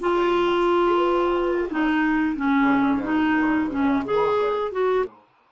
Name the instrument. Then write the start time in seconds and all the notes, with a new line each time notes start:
clarinet
0.00 F4
1.69 D#4
2.35 C#4
3.02 D#4
3.70 C#4
4.04 G#4
4.71 F#4